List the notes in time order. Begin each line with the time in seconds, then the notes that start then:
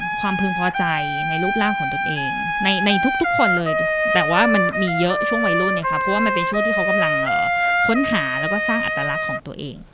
0.00 G#5
0.73 G5
2.16 G#5
2.88 G5
3.23 F5
3.65 D#5
4.34 D5
4.72 D#5
4.87 F5
5.09 D5
5.83 C5
6.53 D#5
7.25 F5
7.95 D#5